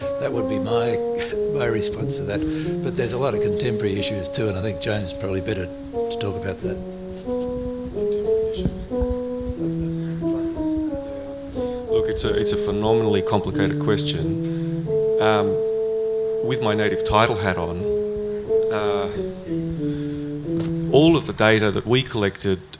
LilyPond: \new Staff \with { instrumentName = "tuba" } { \time 4/4 \tempo 4 = 91 cis'8 c'8 ais4 gis4 cis8 dis8 | f8 fis8 gis4 cis'2~ | cis'4 ais4 fis4 b4 | gis8 a8 fis8 b4 e4 e'8 |
dis'8 cis'4 b8 a8 gis4 a8~ | a8 d4 e4 a4.~ | a2. gis4 | a8 gis8 fis8 e8 d4 e4 | }